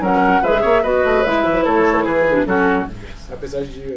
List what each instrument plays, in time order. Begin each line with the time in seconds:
0.00 bassoon F#3, clarinet C#4, oboe A#4, flute F#5
0.41 bassoon G#3, clarinet G#4, oboe B4, flute E5
0.61 bassoon A#3, oboe C#5
0.82 bassoon B3, clarinet F#4, oboe B4, flute D#5
1.04 bassoon A3
1.23 bassoon G#3, clarinet E4, flute E5
1.44 bassoon E3
1.64 bassoon A3, oboe A4, flute C#5
2.03 bassoon E3, oboe G#4, flute B4
2.28 clarinet D4
2.45 bassoon F#3, clarinet C#4, oboe F#4, flute A4